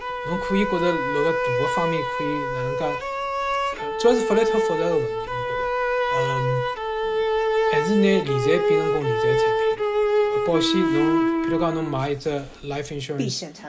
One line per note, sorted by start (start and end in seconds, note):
0.00 3.00 B4
3.00 3.75 C#5
3.77 5.27 A4
5.27 6.75 B4
6.75 8.25 A4
8.26 9.01 G#4
9.02 9.77 A4
9.77 10.52 G#4
10.52 12.02 E4